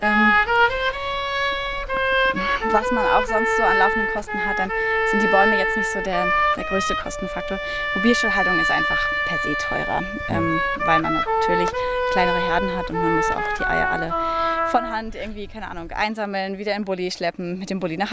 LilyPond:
\new Staff \with { instrumentName = "oboe" } { \time 4/4 \tempo 4 = 128 gis'4 ais'8 c''8 cis''2 | c''4 cis''8 a'8 b'4 a'4~ | a'4 gis'4 a'2~ | a'4 d''4 dis''4 d''4~ |
d''1~ | d''2 cis''4 d''8 e''8 | a'4 b'2~ b'8 a'8~ | a'8 gis'8 fis'4 e'2 | }